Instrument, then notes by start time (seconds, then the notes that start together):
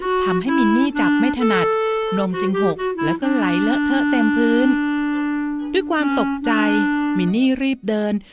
clarinet
0.00 F#4
0.45 E4
0.91 D4
1.37 A4
2.30 F#4
2.51 G4
2.75 F#4
2.94 E4
3.20 D4
5.97 C#4
6.40 D4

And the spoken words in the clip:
ทำให้มินนี่จับไม่ถนัดนมจึงหก แล้วก็ไหลเลอะเทอะเต็มพื้นด้วยความตกใจมินนี่รีบเดิน